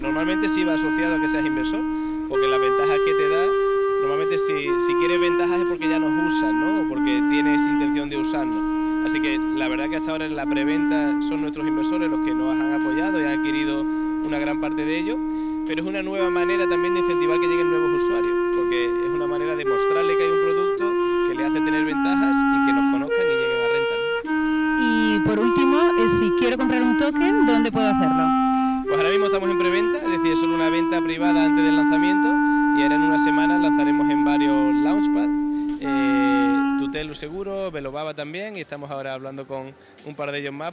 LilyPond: \new Staff \with { instrumentName = "clarinet" } { \time 4/4 \tempo 4 = 52 dis'2 g'2 | f'4 dis'4 d'4 dis'4~ | dis'4 d'4 dis'2~ | dis'2 f'2~ |
f'4 g'4 f'8 dis'8 cis'4 | ais'4 dis'4 f'4 dis'8 d'8 | c'4 g'8 f'8 e'4 d'4~ | d'2. cis'4 | }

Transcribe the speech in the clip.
Normalmente sí va asociado a que seas inversor, porque las ventajas que te da, normalmente si, si quieres ventajas es porque ya nos usan, ¿no? O porque tienes intención de usarnos. Así que la verdad que hasta ahora en la preventa son nuestros inversores los que nos han apoyado y han adquirido una gran parte de ello, pero es una nueva manera también de incentivar que lleguen nuevos usuarios, porque es una manera de mostrarle que hay un producto que le hace tener ventajas y que nos conozcan y lleguen a rentar. Y por último, eh, si quiero comprar un token, ¿dónde puedo hacerlo? Pues ahora mismo estamos en preventa, es decir, es solo una venta privada antes del lanzamiento y ahora en una semana lanzaremos en varios launchpad, eh, Tutelu seguro, Velobaba también y estamos ahora hablando con un par de ellos más